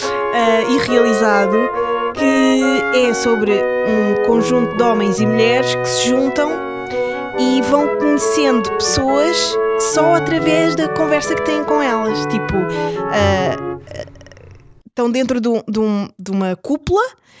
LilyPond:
<<
  \new Staff \with { instrumentName = "trumpet" } { \time 4/4 \tempo 4 = 139 cis''2 dis''4 f''8 dis''8 | cis''4 dis''4 f''4 fis''4 | dis''2 cis''2 | dis''2~ dis''8 e''8 fis''4~ |
fis''2 e''8 d''8 cis''4~ | cis''8 d''8 e''4 cis''4 fis''4 | e''4 d''2 cis''4 | b'2 a'4 gis'4 | }
  \new Staff \with { instrumentName = "horn" } { \time 4/4 gis'4 ais'4 c''2 | ais'4 gis'2 fis'4~ | fis'4 gis'2 fis'4~ | fis'1~ |
fis'4 b'2 a'4~ | a'4 b'4 a'2 | gis'4 a'4 b'4 a'4~ | a'4 gis'4. fis'4 f'8 | }
  \new Staff \with { instrumentName = "trombone" } { \time 4/4 f'2 fis'4 f'4~ | f'4 dis'4 cis'2 | b2. ais4 | b2. cis'4 |
b8 cis'8 d'4 e'2 | fis'4 e'2 d'8 cis'8 | b4 fis'4 e'2 | fis'4 e'8 d'8 cis'2 | }
  \new Staff \with { instrumentName = "tuba" } { \time 4/4 cis'4 ais4 a2 | ais4 c'4 cis'4 ais4 | b4 gis4 e4 fis4 | b,2 b4 ais4 |
b4 g4 gis4 a4 | gis8 fis8 gis4 a4 d4 | e4 fis4 gis4 a4 | d4 e4 fis8 fis,8 cis4 | }
>>